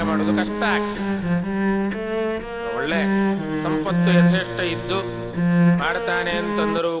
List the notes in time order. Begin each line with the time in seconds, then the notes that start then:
0.00 G#2
0.47 G#3
0.97 G3
1.22 F3
1.42 G3
1.93 A3
2.41 A#3
2.91 G3
3.37 D#3
3.89 F3
4.37 A#2
5.35 F3
5.79 A#3
6.31 G#3